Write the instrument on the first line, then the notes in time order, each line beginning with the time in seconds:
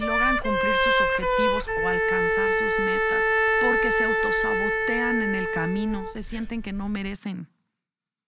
oboe
0.00 D5
0.43 C5
1.21 B4
1.66 A4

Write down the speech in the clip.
logran cumplir sus objetivos o alcanzar sus metas porque se autosabotean en el camino, se sienten que no merecen.